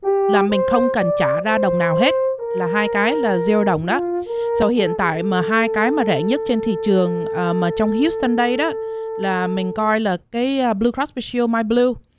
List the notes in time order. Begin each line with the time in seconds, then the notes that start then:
0.02 G4
0.49 C5
0.98 D5
1.46 C5
2.38 A#4
3.82 F4
4.26 A#4
4.76 A4
4.99 G#4
5.12 A4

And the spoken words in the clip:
là mình không cần trả ra đồng nào hết là hai cái là zero đồng đó. So hiện tại mà hai cái mà rẻ nhất trên thị trường uh, mà trong Houston đây đó là mình coi là cái ờ, Blue Cross Blue Shield My Blue